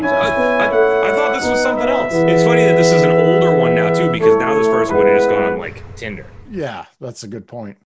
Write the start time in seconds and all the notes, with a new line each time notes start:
0.00 C#4 E4 C#5 G#5
0.36 B3
0.70 A3 F#5
1.39 B3 D#4 B4
1.76 E5
2.08 E3 B3 G#4
4.17 A3 E4 C#5
4.89 G#3 B3 B4